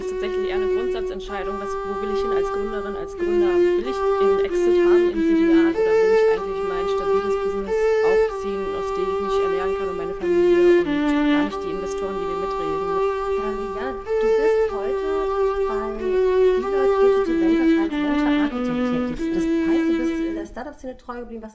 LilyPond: \new Staff \with { instrumentName = "viola" } { \time 4/4 \tempo 4 = 94 fis'2 g'2~ | g'4 f'4 g'4 f'4 | e'4 a'4 g'2 | a'4 g'2. |
f'4 d'4 g'2~ | g'2 a'4 g'4~ | g'4 fis'4 g'4 e'4 | d'4 b4 e'2 | }